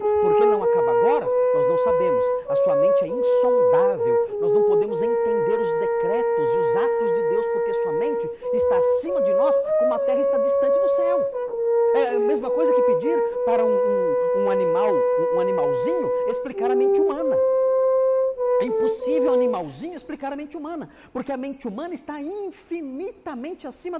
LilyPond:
\new Staff \with { instrumentName = "horn" } { \time 4/4 \tempo 4 = 98 gis'4 ais'4 b'2 | cis''4 b'4. ais'8 gis'4 | ais'1~ | ais'4.~ ais'16 b'4 cis''4 dis''16~ |
dis''16 cis''2~ cis''16 b'16 ais'4 gis'16~ | gis'16 b'4 ais'8 b'2~ b'16~ | b'2. g'4 | c''2 b'8 a'8 b'4 | }